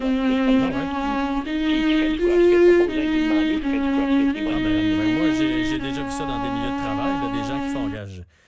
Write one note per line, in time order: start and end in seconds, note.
0.00 0.72 C4
0.72 1.44 C#4
1.46 2.18 D#4
2.19 2.88 F4
2.88 3.60 D#4
3.62 4.34 C#4
4.34 5.79 D#4
5.79 7.96 C#4